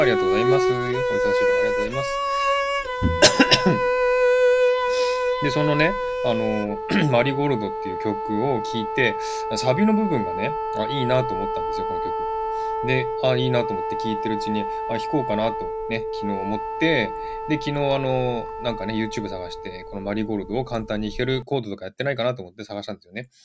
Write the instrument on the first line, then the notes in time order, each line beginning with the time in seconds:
violin
0.00 F#4
0.93 B4
1.92 C#5
2.85 B4
6.67 A4